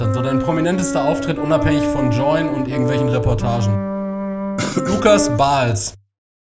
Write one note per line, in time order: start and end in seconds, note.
0.00 0.67 C4
0.69 1.34 C#4
1.34 2.69 D4
2.69 3.36 D3
3.38 4.72 G3
4.72 5.06 C4
5.07 5.39 D4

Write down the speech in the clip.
hat. So dein prominentester Auftritt unabhängig von Join und irgendwelchen Reportagen. Lukas Bahls,